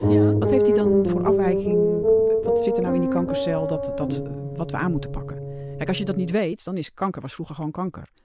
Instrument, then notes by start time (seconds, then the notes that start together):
tuba
0.01 G#2
0.43 G#3
0.84 G3
1.04 F3
1.24 G3
1.64 G#3
2.02 A3
2.45 A#3
2.86 C4
3.27 C#4
4.07 C#3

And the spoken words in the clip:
ja, Wat heeft hij dan voor afwijking? Wat zit er nou in die kankercel dat, dat, wat we aan moeten pakken? Kijk, als je dat niet weet, dan is kanker, was vroeger gewoon kanker.